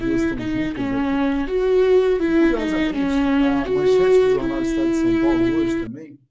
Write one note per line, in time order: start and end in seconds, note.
0.00 0.37 E4
0.38 0.75 D#4
0.76 1.47 C#4
1.47 2.19 F#4
2.19 2.56 E4
2.57 2.93 D#4
2.93 3.65 C#4
3.65 4.38 F#4
4.40 5.86 E4